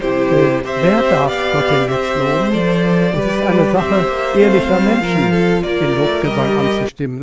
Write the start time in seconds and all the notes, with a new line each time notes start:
0.00 C3 E4 G4 C5
0.63 C4 G4 C5 E5
1.24 B3 D5 F5
1.88 C4 C5 E5
2.50 F3 A4 D5
3.13 G3 G4 B4
3.76 C4 C5 E5
4.08 A#3
4.36 A3 C4 F5
4.69 G3
5.00 F3 F4 A#4
5.31 A4
5.62 A#3 A#4 D5
5.96 A3
6.23 G3 G4 D#5